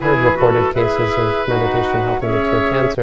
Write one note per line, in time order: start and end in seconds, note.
0.00 0.72 E3
0.00 0.34 E4
0.00 0.37 G#4
0.00 0.73 B4
0.34 0.71 F#4
0.34 0.74 A4
0.73 1.47 E4
0.73 1.46 G#4
0.73 2.20 B4
0.73 1.47 E5
1.46 2.21 D#4
1.46 2.20 F#4
1.46 2.21 F#5
2.20 2.95 C#4
2.20 2.95 G#4
2.20 2.94 C#5
2.20 2.95 E5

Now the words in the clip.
heard reported cases of meditation helping to cure cancer,